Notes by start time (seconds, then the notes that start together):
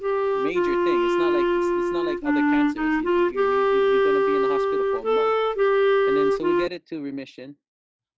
0.00 G4
0.53 F4
2.21 D4
2.74 D#4
3.02 F4
3.34 G4
5.02 A4
5.55 G4
6.40 F4